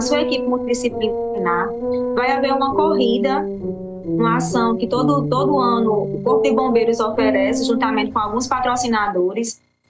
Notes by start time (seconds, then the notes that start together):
0.00 B3
0.91 A#3
1.80 B3
2.71 G3
3.61 F#3
4.04 E3
4.49 F#3
4.94 D3
5.36 G3
6.25 A3
6.70 A#3
7.16 C4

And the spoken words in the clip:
sua equipe multidisciplinar. Vai haver uma corrida, uma ação que todo, todo ano o Corpo de Bombeiros oferece, juntamente com alguns patrocinadores.